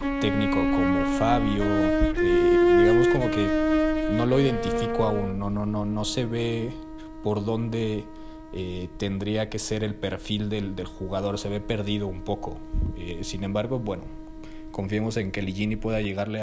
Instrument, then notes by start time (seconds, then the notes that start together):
viola
0.00 C#4
1.59 D#4
2.15 F4
3.19 D#4
4.31 A#3
5.35 D#4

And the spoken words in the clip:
técnico como Fabio, eh, digamos como que no lo identifico aún, no, no, no, no se ve por dónde eh, tendría que ser el perfil del, del, jugador. Se ve perdido un poco. Eh, sin embargo, bueno, confiemos en que Ligini pueda llegarle